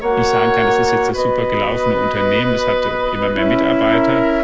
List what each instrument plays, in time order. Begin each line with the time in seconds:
0.00 bassoon A#3, clarinet F#4, oboe C#5, flute F#5
1.13 bassoon B3, oboe B4, flute D#5
3.34 bassoon C#4, clarinet E4, flute E5
3.90 oboe A#4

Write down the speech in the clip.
nicht sagen kann, das ist jetzt das super gelaufene Unternehmen, es hatte immer mehr Mitarbeiter,